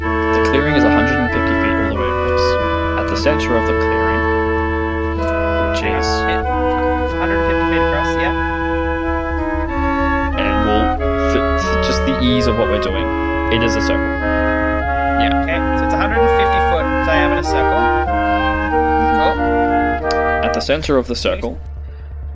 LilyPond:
<<
  \new Staff \with { instrumentName = "flute" } { \time 4/4 \tempo 4 = 93 cis''4 fis''4 e''4 d''4~ | d''4 cis''2. | e''4 fis''2 gis''4~ | gis''2. a''4 |
gis''8 fis''8 e''4 dis''2 | cis''2 dis''4 f''4 | gis''4 g''4 gis''4 g''4 | f''8 g''16 gis''16 g''4 f''4 dis''4 | }
  \new Staff \with { instrumentName = "oboe" } { \time 4/4 a'2. b'4~ | b'4 a'2. | b'4 cis''4 b'2~ | b'2. cis''4 |
dis''4 cis''2 c''4 | gis'1~ | gis'4 cis''4 c''4 ais'4 | c''4 ais'4. gis'8 g'4 | }
  \new Staff \with { instrumentName = "clarinet" } { \time 4/4 e'4 d'4 e'4 fis'4 | e'1~ | e'2 dis'4 e'4~ | e'1 |
dis'4 gis'4 a'4 gis'8 fis'8 | e'2 dis'4 cis'4 | dis'4 ais'4 dis'8 f'8 g'8 f'8 | dis'2 d'4 ais4 | }
  \new Staff \with { instrumentName = "bassoon" } { \time 4/4 a4 d'4 cis'4 b4 | gis4 a2. | gis4 a4 b4 e4~ | e2 e'8 dis'8 cis'4 |
c'4 cis'4 fis4 gis4 | cis4 cis'4 c'4 cis'4 | c'4 ais4 c'8 d'8 dis'4 | gis4 ais4 ais,4 dis4 | }
>>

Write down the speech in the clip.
The clearing is 150 feet all the way across. At the center of the clearing, which Hang is, Yeah. 150 feet across, yep. and we'll, for, for just the ease of what we're doing, it is a circle. Yeah. Okay, so it's a 150 foot diameter circle. Mm-hmm. Cool. At the center of the circle,